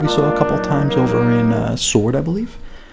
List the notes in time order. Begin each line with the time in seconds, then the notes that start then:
0.00 A#2 G#3 D4 F4
0.45 F#3 D#4
0.86 D#2 A#3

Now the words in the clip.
we saw a couple times over in uh, Sword, I believe.